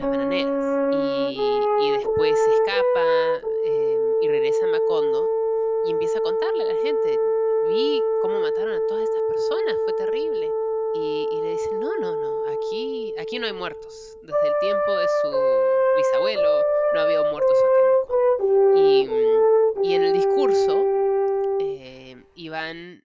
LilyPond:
\new Staff \with { instrumentName = "horn" } { \time 4/4 \tempo 4 = 88 cis'2 gis'4 a'4 | b'4 a'2.~ | a'1~ | a'1~ |
a'1~ | a'4 d''4. c''4. | d''4. c''4 b'8 g'4 | a'4 g'2. | }